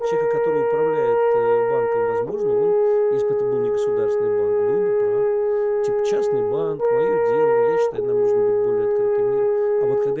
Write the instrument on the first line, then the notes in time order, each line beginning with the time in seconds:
horn
0.00 A#4
2.27 G#4
6.79 A#4
7.94 G#4